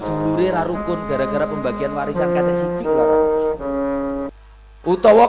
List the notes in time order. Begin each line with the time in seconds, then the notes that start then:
0.00 G#2
0.73 G#3
2.13 F3
2.82 D#3
3.58 C#3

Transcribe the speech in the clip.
dulure ra rukun gara-gara pembagian warisan kacek sithik lah ra rukun. Utawa